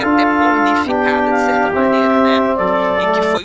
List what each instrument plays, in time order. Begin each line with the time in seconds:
0.00 tuba D4, trombone F4, trumpet A4, clarinet F5
0.85 tuba B3, trombone D4, trumpet G4, clarinet G5
1.30 clarinet F5
1.73 trombone C4, tuba C4, clarinet E5
2.56 tuba F#3, trumpet A4, clarinet D5
3.02 trombone A3